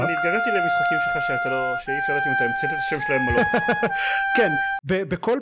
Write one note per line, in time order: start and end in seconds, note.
0.00 1.83 F5
1.85 2.98 G5
2.98 3.88 G#5
3.88 4.79 G5